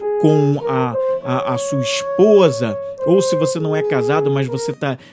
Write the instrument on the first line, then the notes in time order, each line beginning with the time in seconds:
horn
0.00 G#4
0.60 A#4
0.91 C5
1.21 C#5
2.98 C5
3.56 G#4
4.48 A#4